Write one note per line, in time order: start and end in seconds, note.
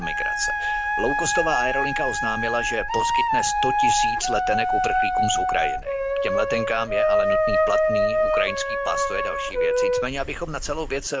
0.00 2.89 G#5
2.89 3.28 A#5
3.28 3.40 A5
3.40 4.19 G#5
4.21 5.80 F#5
5.84 6.86 C#5
6.86 8.45 D#5
8.45 9.51 C#5
9.53 10.06 B4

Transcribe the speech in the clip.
migrace. Loukostová aerolinka oznámila, že poskytne 100 tisíc letenek uprchlíkům z Ukrajiny. Těm letenkám je ale nutný platný ukrajinský pas, to je další věc. Nicméně, abychom na celou věc